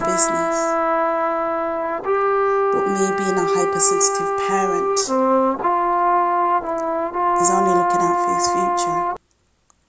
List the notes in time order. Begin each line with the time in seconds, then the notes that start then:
0.00 E4
2.04 G4
5.06 C4
5.62 F4
6.62 E4
7.12 F4